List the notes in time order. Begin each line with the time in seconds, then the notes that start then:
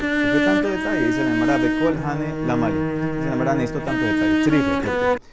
0.00 D4
0.64 D#4
1.95 D#3
3.87 D#4
4.49 C#4
4.86 B3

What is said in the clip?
¿Por qué tantos detalles? Dice la Emara, Bekol Hane Lamali. Dice la Emara, necesito tantos detalles. Trije, ¿por qué?